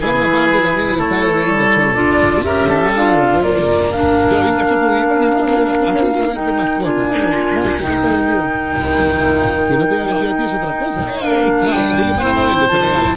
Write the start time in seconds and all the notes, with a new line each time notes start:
0.00 E3 E4 G#4 B4
0.96 A3 A4 C#5
1.46 G3
1.93 D4 F4 D5
2.43 C#4 G4 A#4 E5
2.68 A4
2.95 D4 F4 F5
3.42 A#3 A#4 D5
3.91 D4 F5
6.33 D#4 G5
6.82 D4 F4 G#5
7.08 D#4
7.31 F4
7.80 D#4 G5
8.79 D#3
10.27 D#4
11.19 A#3 D4 F5
11.70 G3 G5
12.19 C4 E4 C5
12.67 F3 F4 A5
12.91 E4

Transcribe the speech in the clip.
Formo parte también del estado de venta, cholo. Claro, pues. Yo, bien cachoso de pana, ¿no? ¿Tú Así saber, pe, mascota? No, no, que no está vendido. Que no te haya No. vendido a ti es otra cosa. No, DJ Pana no vende, se regala.